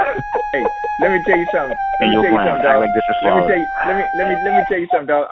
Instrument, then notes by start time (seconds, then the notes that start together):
flute
0.00 G#5
1.76 G5
2.35 F5
3.53 G5